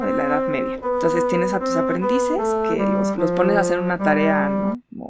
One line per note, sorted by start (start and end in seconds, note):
0.00 0.78 C4
0.82 1.59 B3
1.59 1.99 C4
2.00 2.37 B3
2.37 2.76 A3
2.77 3.16 G3
3.16 3.95 F3
3.99 4.75 G3